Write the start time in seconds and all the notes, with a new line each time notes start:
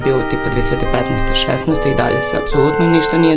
0.00 D#4 G4 A#4 D#5
0.81 C4 C5
1.65 B3 G#4 D5
2.49 A3 A4 C5 F#5